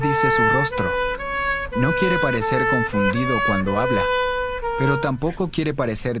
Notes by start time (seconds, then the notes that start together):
0.00 A4
0.71 B4
1.18 C#5
1.71 B4
2.40 A4
2.92 B4
3.13 C#5
3.66 B4
4.62 A#4